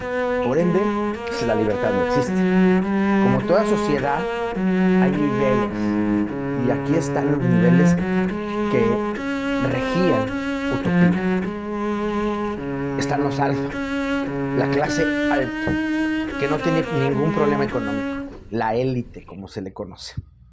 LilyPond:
\new Staff \with { instrumentName = "cello" } { \time 4/4 \tempo 4 = 105 b4 gis4 ais4 b4 | fis4 g4 gis4 ais4 | fis4 gis4 gis,4 cis4~ | cis4 f4 fis8 gis4. |
cis'4 c'4 cis'4 f8 fis8 | gis2 cis2 | cis'4 cis4 d'4 dis'4~ | dis'8 cis'8 c'8 ais8 gis4 cis'4 | }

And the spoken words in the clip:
Por ende, la libertad no existe. Como toda sociedad, hay niveles. Y aquí están los niveles que regían utopía. Están los alfa, la clase alta, que no tiene ningún problema económico, la élite como se le conoce.